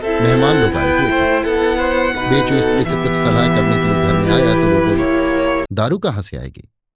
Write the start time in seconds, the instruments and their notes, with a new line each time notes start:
0.00 cello C4, viola E4, violin A4 E5
0.38 violin F#5
0.72 cello B3, violin B4 G5
1.08 cello A3, violin C5
1.43 cello B3, violin A4 F#5
1.78 violin C5
2.14 cello B2, viola D#4, violin B4
2.50 violin A4
2.83 cello E3, viola B3, violin G4 E5
4.24 viola E4, violin B4
4.95 cello A#3, violin C#5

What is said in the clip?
मेहमान लोग आए हुए थे। बेचू स्त्री से कुछ सलाह करने के लिए घर में आया तो वो बोली, दारू कहाँ से आएगी?